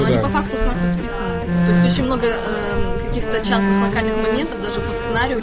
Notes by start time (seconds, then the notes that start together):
0.00 F3
0.24 G3
0.47 A3
0.73 F3
1.00 A#3
1.46 F3
1.97 A#3
3.20 A3
3.44 G3
3.91 A3
4.40 A#3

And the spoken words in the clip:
но они да. по факту с нас и списаны. То есть очень много эм, каких-то частных локальных моментов, даже по сценарию,